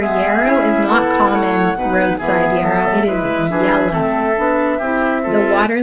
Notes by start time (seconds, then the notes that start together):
0.00 G#3 B3 G#4 E5
0.44 C#4 E4
0.87 B3 A4 F#5
1.30 A3 C#5
1.74 B2 D#4 B4
2.17 E3 B3 G#4 E5
2.61 F#3 A4
3.05 G#3 E4 B4
3.48 E3 D4 G#4
3.90 A3 C4 A4
4.36 B3 D4
4.78 C4 E4 G4
5.23 F4 A4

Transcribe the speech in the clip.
yarrow is not common roadside yarrow. It is yellow. The water